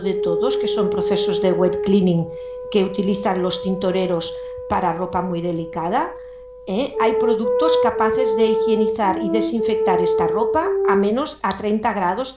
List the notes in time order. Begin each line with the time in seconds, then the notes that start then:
0.00 G#4
2.11 B4
6.92 A4
7.41 B4
7.92 A4
9.03 E4
9.55 A4
10.61 G4